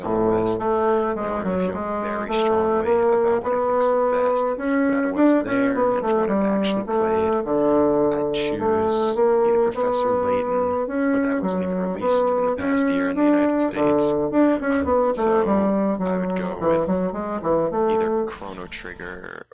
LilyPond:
\new Staff \with { instrumentName = "bassoon" } { \time 4/4 \tempo 4 = 105 a,4 a4 gis8 fis8 gis4 | a4 ais4 b2 | cis'4 d'8 cis'8 b8 a8 g4 | a4 d2 a4 |
ais4 b2 cis'4 | fis4 b4 cis'4 d'4 | d4 d'8 cis'8 b8 a8 g4 | fis4 e8 fis8 gis8 e8 a4 | }